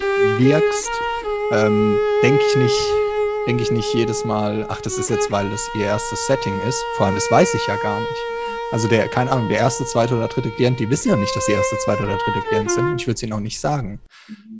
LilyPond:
\new Staff \with { instrumentName = "violin" } { \time 4/4 \tempo 4 = 147 g'4 gis'4 ais'4 gis'4~ | gis'1~ | gis'1 | fis'8 gis'8 ais'2.~ |
ais'1~ | ais'1~ | ais'2. c''4~ | c''4. ais'4 a'8 f'4 | }